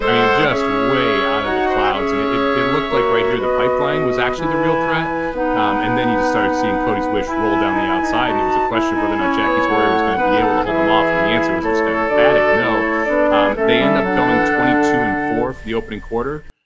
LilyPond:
<<
  \new Staff \with { instrumentName = "flute" } { \time 4/4 \tempo 4 = 124 fis''4 e''2 fis''4 | e''2. dis''4~ | dis''4 gis''2 fis''4~ | fis''2. gis''4~ |
gis''4 a''4 gis''2 | fis''2 e''2 | cis''4 d''4 cis''4 d''4 | e''4 fis''2. | }
  \new Staff \with { instrumentName = "oboe" } { \time 4/4 c''4 cis''2~ cis''8 c''8 | cis''2. b'4~ | b'1~ | b'1~ |
b'2. cis''4~ | cis''4 b'8 a'8 gis'2 | a'2.~ a'8 gis'8 | a'1 | }
  \new Staff \with { instrumentName = "clarinet" } { \time 4/4 a'4 gis'2 fis'4 | gis'2 fis'2~ | fis'4 e'2 dis'4~ | dis'2. e'4~ |
e'4 fis'4 e'2~ | e'4 dis'4 e'2~ | e'4 fis'4 e'4 d'4 | cis'4 d'2. | }
  \new Staff \with { instrumentName = "bassoon" } { \time 4/4 gis4 cis'2 dis'4 | cis'2 ais4 b4 | b,4 e2 b4~ | b2. e'4 |
dis'16 e'16 dis'4. e'8 dis'8 cis'8 b8 | a4 b4 e2 | a4 d4 a4 b4 | a8 g8 fis8 e8 d2 | }
>>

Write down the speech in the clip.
I mean, just way out of the clouds, and it, it, it looked like right here the pipeline was actually the real threat. Um, and then you just started seeing Cody's Wish roll down the outside, and it was a question of whether or not Jackie's Warrior was going to be able to hold them off. And the answer was just an emphatic no. Um, they end up going 22 and four for the opening quarter,